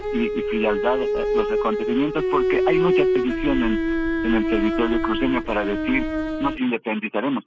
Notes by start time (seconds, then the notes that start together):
0.00 G#4
2.17 F#4
3.27 E4
5.46 D#4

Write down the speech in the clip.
y, frialdad eh, los acontecimientos, porque hay mucha expedición en, en el territorio cruceño para decir nos independizaremos.